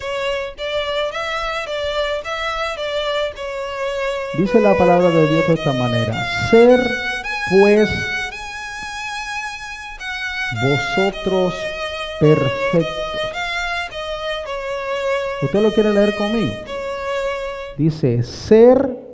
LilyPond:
\new Staff \with { instrumentName = "violin" } { \time 4/4 \tempo 4 = 108 cis''4 d''4 e''4 d''4 | e''4 d''4 cis''2 | b'4 cis''4 dis''4 f''4 | fis''4 gis''4 fis''4 gis''4~ |
gis''2 fis''4 f''4 | dis''2 cis''4 dis''4 | f''4 dis''4 cis''2 | dis''2 cis''2 | }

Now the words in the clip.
Dice la palabra de Dios de esta manera, ser pues vosotros perfectos. ¿Usted lo quiere leer conmigo? Dice, ser